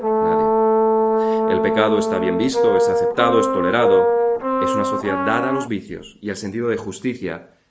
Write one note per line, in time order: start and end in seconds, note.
0.00 2.52 A3
2.52 3.15 A#3
3.15 3.76 C4
3.76 4.40 A#3
4.40 5.03 C4
5.06 5.68 C#4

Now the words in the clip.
Nadie. El pecado está bien visto, es aceptado, es tolerado, es una sociedad dada a los vicios y el sentido de justicia